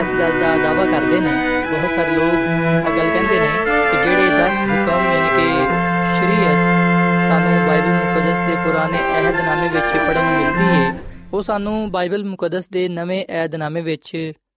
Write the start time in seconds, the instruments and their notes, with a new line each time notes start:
0.00 cello B2 D#4, trumpet F#4 B4
1.22 cello B3, trumpet B4 F#5
1.63 cello E4, trumpet G#5
2.45 cello E3
2.83 cello A3, trumpet C#5 E5
3.25 cello A4
3.65 cello D4, trumpet D5 F5
3.86 cello C4
4.05 cello B3 D4, trumpet G5
4.26 cello A3
4.47 cello G3 G4, trumpet C5
4.66 trumpet B4 F5
4.86 cello C4, trumpet C5 E5
5.28 cello C3
5.46 trumpet F5
5.68 cello F3 A4
8.92 cello E4 G4, trumpet G5
9.32 cello F4, trumpet A5
9.72 cello A#3, trumpet D5 G5
9.97 cello D4 E4
10.13 cello C4 E4, trumpet C5
10.53 cello F3 C4, trumpet A5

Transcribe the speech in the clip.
ਇਸ ਗੱਲ ਦਾ ਦਾਵਾ ਕਰਦੇ ਨੇ ਬਹੁਤ ਸਾਰੇ ਲੋਕ ਆ ਗੱਲ ਕਹਿੰਦੇ ਨੇ ਕਿ ਜਿਹੜੇ 10 ਹੁਕਮ, ਯਾਨੀ ਕਿ ਸ਼ਰੀਅਤ ਸਾਨੂੰ ਬਾਈਬਲ ਮੁਕੱਦਸ ਦੇ ਪੁਰਾਣੇ ਅਹਿਦਨਾਮੇ ਵਿੱਚ ਪੜਨ ਨੂੰ ਮਿਲਦੀ ਏ, ਉਹ ਸਾਨੂੰ ਬਾਈਬਲ ਮੁਕੱਦਸ ਦੇ ਨਵੇਂ ਅਹਿਦਨਾਮੇ ਵਿੱਚ